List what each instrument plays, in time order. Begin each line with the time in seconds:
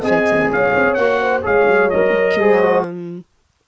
0.00 tuba C4, trombone G#4, horn D#5, trumpet G#5
0.49 tuba C#4, horn C#5, trumpet F5
0.75 tuba C4
0.93 tuba A#3, trumpet F#5
1.00 trombone F#4
1.20 horn C5
1.41 tuba G#3, trombone G#4, horn C#5, trumpet F5
1.89 tuba F#3, trombone A#4, trumpet D#5
2.39 tuba G#3, trombone G#4, horn C5
2.63 trombone F#4